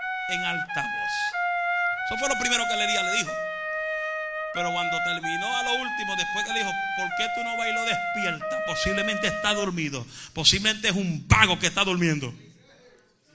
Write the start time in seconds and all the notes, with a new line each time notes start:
0.00 F#5
0.67 G#5
1.32 F5
1.96 F#5
2.59 F5
3.25 D#5
4.54 F5
5.22 G5
5.83 G#5
6.48 G5
7.10 F5
8.40 D#5